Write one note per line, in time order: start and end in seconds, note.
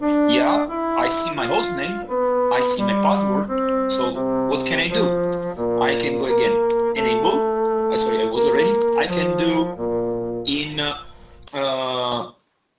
0.00 0.68 D4
0.68 1.35 E4
1.35 2.05 F4
2.08 2.77 B3
2.77 3.47 G3
3.47 4.13 C4
4.13 4.82 C3
4.88 5.55 F3
5.55 6.25 A#2
6.27 6.95 A#3
6.95 8.34 A3
8.34 9.04 A#3
9.07 9.76 F3
9.76 10.46 A#2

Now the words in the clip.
Yeah, I see my host name. I see my password. So what can I do? I can go again, enable. Uh, sorry, I was already. I can do in, uh, uh,